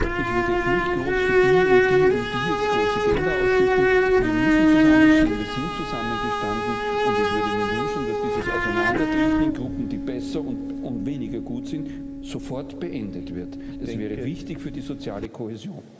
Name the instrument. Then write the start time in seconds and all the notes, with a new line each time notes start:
cello
0.02 F4
1.07 F#4
2.10 G#4
3.17 F#4
4.22 D#4
5.25 G#4
8.42 F4
8.97 D#4
9.48 C#4